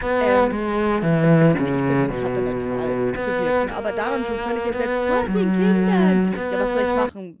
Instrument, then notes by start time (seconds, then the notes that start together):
cello
0.01 B3
0.51 G#3
1.02 E3
1.58 C#3
2.09 B2
3.15 B3
3.69 A#3
4.73 B3
5.27 F#3
6.36 B3